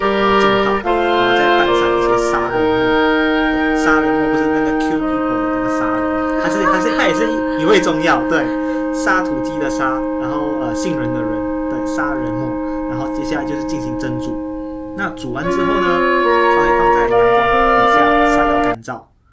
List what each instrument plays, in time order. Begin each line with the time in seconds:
0.00 bassoon G3, clarinet G4, oboe A#4, flute D5
0.83 bassoon A3, clarinet F4, oboe C5, flute F5
1.66 bassoon A#3, flute D5
2.09 oboe A#4
2.50 bassoon D#3, clarinet D#4, flute G5
4.99 bassoon G#3, oboe C5, flute D#5
7.28 flute G#5
15.40 bassoon C#4, clarinet F4, oboe C#5
15.84 bassoon C4
16.23 bassoon A#3, flute A#5
17.09 clarinet A#4, oboe D5, flute F5
17.50 bassoon C4
17.91 bassoon D4